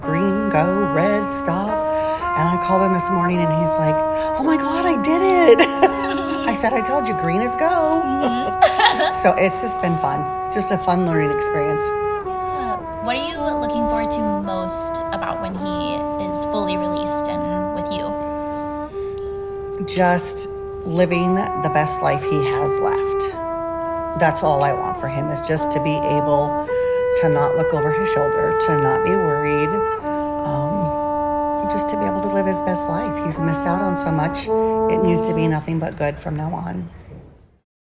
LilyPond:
\new Staff \with { instrumentName = "trombone" } { \time 4/4 \tempo 4 = 54 cis'4. dis'8 f'4 dis'4 | cis'2 fis'2~ | fis'2 gis'4 fis'8 e'8 | d'4 e'4 d'2~ |
d'4 g'2 fis'4 | g'4 e'4 fis'8 e'8 d'4 | b'4 a'2 d'4~ | d'2 cis'4 a4 | }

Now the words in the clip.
green, go, red, stop. And I called him this morning and he's like, oh my God, I did it. I said, I told you, green is go. so it's just been fun, just a fun learning experience. Yeah. What are you looking forward to most about when he is fully released and with you? Just living the best life he has left. That's all I want for him is just to be able to not look over his shoulder, to not be worried, um, just to be able to live his best life. He's missed out on so much. It needs to be nothing but good from now on.